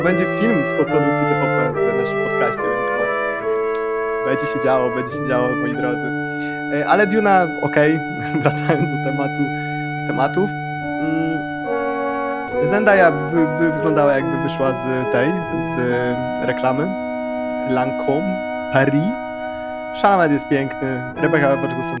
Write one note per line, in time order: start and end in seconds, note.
0.00 0.86 E3
0.00 0.88 G4
0.00 0.87 C#5
0.00 0.85 E5
0.86 1.70 D3
0.86 1.73 A4
0.86 1.29 D5
0.86 1.70 F5
1.32 1.73 C5
1.73 2.55 G3
1.73 2.57 G4
1.73 2.15 A#4
1.73 2.57 E5
2.16 2.58 A4
2.55 3.40 G#3
2.55 2.99 F4
2.55 3.41 B4
2.55 3.41 D5
3.01 5.10 E4
3.41 5.10 A3
3.41 11.62 A4
3.41 5.10 C#5
5.10 10.81 D3
5.10 11.65 D4
5.10 5.73 D5
5.73 14.17 F#5
10.81 11.64 D4
11.62 12.48 A#3
11.62 12.50 C#4
11.62 12.47 C#5
12.51 12.93 B3
12.51 12.89 B3
12.51 13.33 F#4
12.89 13.34 A#3
12.89 13.32 C#4
13.33 13.76 B3
13.33 14.19 D#4
13.33 21.97 B4
13.76 14.18 G#3
14.17 14.60 E3
14.17 15.88 E4
14.17 15.86 G#5
14.63 14.99 F#3
14.99 15.42 G#3
15.49 15.88 E3
15.88 21.16 B3
15.88 21.15 D#4
15.88 21.16 F#5
21.15 21.97 E3
21.15 21.97 E4
21.15 21.97 G#5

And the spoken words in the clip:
będzie film z koprodukcji TVP w naszym podcaście, więc no będzie się działo, będzie się działo, moi drodzy. E, ale Duna, okej, wracając do tematu, do tematów. Mm, Zendaya wy, wy, wyglądała jakby wyszła z tej, z reklamy Lancôme, Paris. Chalamet jest piękny, Rebecca Ferguson